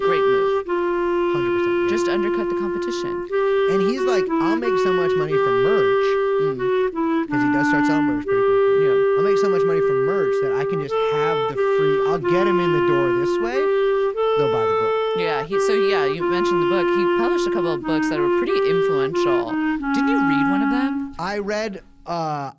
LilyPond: \new Staff \with { instrumentName = "clarinet" } { \time 4/4 \tempo 4 = 91 g'4 f'2.~ | f'4 g'4 fis'8 e'8 fis'4 | g'2 fis'8 e'8 d'4~ | d'8 g'2.~ g'8~ |
g'8 a'4 g'4 f'4.~ | f'8 g'4 a'2 g'8~ | g'8 f'2~ f'8 dis'8 f'8 | g'4 f'8 dis'8 cis'2 | }